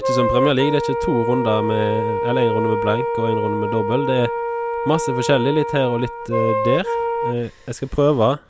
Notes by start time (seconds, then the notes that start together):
0.00 C5
0.57 A#4
6.29 C5
6.83 A#4